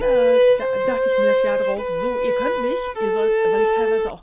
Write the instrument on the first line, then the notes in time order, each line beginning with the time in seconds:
violin
0.00 B4
0.59 C5
1.78 B4
2.94 A4